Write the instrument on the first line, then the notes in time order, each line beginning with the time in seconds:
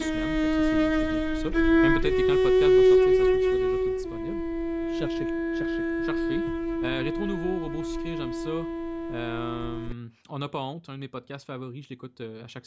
viola
0.00 D#4
1.53 E4
2.03 F#4
4.04 E4